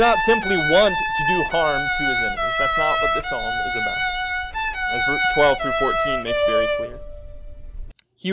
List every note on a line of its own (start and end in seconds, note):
0.00 0.42 A5
0.42 0.85 F#5
0.85 1.49 A5
1.50 2.36 F#5
2.36 3.22 E5
3.23 4.52 F#5
4.54 4.73 A5
4.73 5.59 F#5
5.59 6.23 E5
6.26 6.90 D5